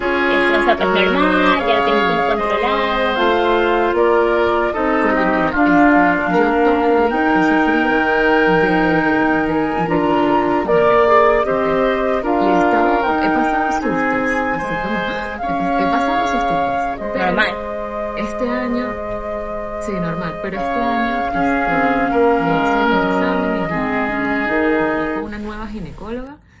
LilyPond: <<
  \new Staff \with { instrumentName = "flute" } { \time 4/4 \tempo 4 = 76 cis''4. dis''8 f''4 dis''4 | f''4 d''4 dis''4 f''4~ | f''4 g''2. | gis''8 ais''4 d''4 dis''4 f''8~ |
f''8 g''4 gis''2 f''8~ | f''4. dis''2~ dis''8~ | dis''2 f''2~ | f''4 dis''2. | }
  \new Staff \with { instrumentName = "oboe" } { \time 4/4 gis'4 ais'8 c''8 cis''4 c''4~ | c''4 ais'4 a'8 g'8 f'4 | ais'1~ | ais'4. d''4 c''4 ais'8~ |
ais'4. gis'4 c''4 cis''8~ | cis''4. c''2~ c''8~ | c''2 cis''4 gis'4 | ais'2 gis'2 | }
  \new Staff \with { instrumentName = "clarinet" } { \time 4/4 f'4 fis'4 gis'2 | f'2 dis'4 d'4~ | d'4 dis'2.~ | dis'8 f'4 ais'8 gis'8 g'4 f'8~ |
f'8 dis'2 gis'4.~ | gis'1~ | gis'2. cis'4~ | cis'2 c'8 cis'8 dis'4 | }
  \new Staff \with { instrumentName = "bassoon" } { \time 4/4 cis'4 fis4 cis4 gis4 | a4 ais4 c'4 d'4 | ais4 dis'4 dis4 dis'4~ | dis'8 d'4 ais4 c'4 d'8~ |
d'8 dis'4 c'4 gis4 cis'8~ | cis'8 cis4 gis2~ gis8~ | gis2 cis4 cis'8 c'8 | ais8 gis8 fis4 gis4 dis4 | }
>>